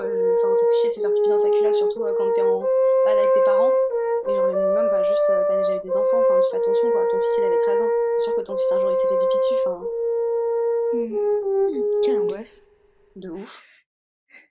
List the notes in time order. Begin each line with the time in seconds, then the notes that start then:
0.00 A#4
0.96 G#4
1.95 A#4
2.60 C5
3.90 A#4
4.25 C5
4.52 D5
5.87 C5
6.51 A#4
8.48 C5
9.81 A#4
11.10 G#4
11.41 G4
11.71 G#4